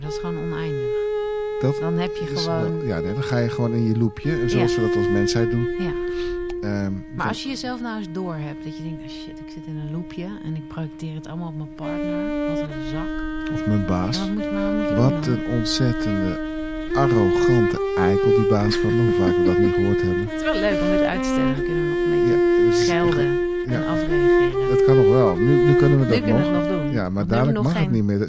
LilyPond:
\new Staff \with { instrumentName = "viola" } { \time 4/4 \tempo 4 = 71 gis'1~ | gis'4 f'2. | dis'1~ | dis'2 d'4 dis'4~ |
dis'4 d'4 dis'2 | f'4 g'4 f'2 | dis'8 d'8 c'8 f'2~ f'8 | dis'8 f'8 g'4 f'8. dis'16 d'4 | }